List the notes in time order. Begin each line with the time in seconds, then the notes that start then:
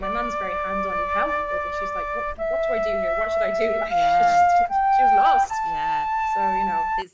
0.01 D5
2.37 E5
3.89 F5
4.69 G5
5.48 A5